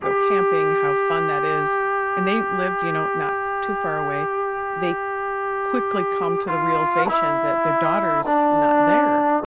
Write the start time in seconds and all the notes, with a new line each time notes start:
0.02 G4
6.47 F4
7.08 E4
8.25 D4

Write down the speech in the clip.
go camping, how fun that is. And they live, you know, not too far away. They quickly come to the realization that their daughter is not there.